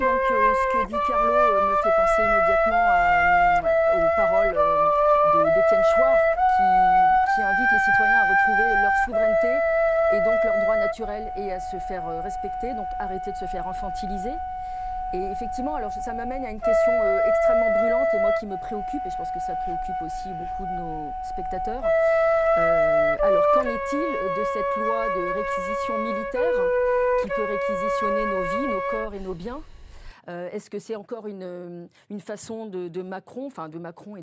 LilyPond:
\new Staff \with { instrumentName = "flute" } { \time 4/4 \tempo 4 = 66 c''4 d''4 e''4 f''4 | e''4 d''4 e''4 fis''4 | g''2 e''2 | fis''1~ |
fis''2~ fis''16 e''4.~ e''16~ | e''16 fis''2.~ fis''8. | e''4. d''8 cis''2~ | cis''4 b'4 cis''2 | }